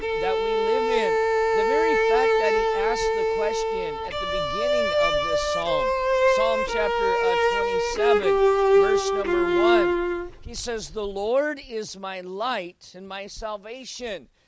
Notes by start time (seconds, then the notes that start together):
0.00 A4
4.11 D5
5.65 C5
6.67 A#4
7.96 G#4
8.22 G4
9.25 F4